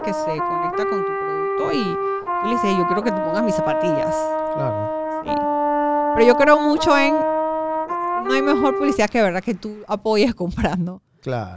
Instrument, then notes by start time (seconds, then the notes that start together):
trombone
0.00 D#4
0.37 F4
0.72 G4
2.26 F4
3.01 D#4
5.25 D4
6.77 D#4
7.88 F4
8.24 G4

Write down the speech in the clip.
que se conecta con tu producto y tú le dices, yo quiero que te pongas mis zapatillas. Claro. Sí. Pero yo creo mucho en, no hay mejor publicidad que verdad que tú apoyes comprando, Claro.